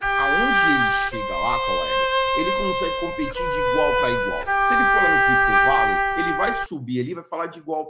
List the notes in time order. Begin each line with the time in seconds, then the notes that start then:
0.01 G4
1.11 C5
3.35 B4
4.45 G4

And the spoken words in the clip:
aonde ele chega lá, colega, ele consegue competir de igual para igual. Se ele for lá no Crypto Valley, ele vai subir ali, vai falar de igual